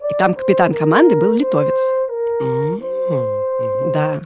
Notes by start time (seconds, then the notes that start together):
0.00 D5
0.36 C5
0.71 A#4
1.41 C5
2.09 A#4
2.80 C5